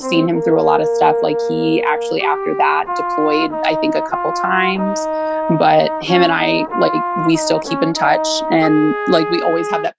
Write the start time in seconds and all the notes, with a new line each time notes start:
0.00 C4
0.30 A#3
2.19 G4
2.86 F4
3.50 D#4
4.11 F4
4.77 D#4
6.05 C#4
6.37 D#4
6.70 F4
7.33 D#4
7.65 C#4
7.94 D#4
8.61 G#4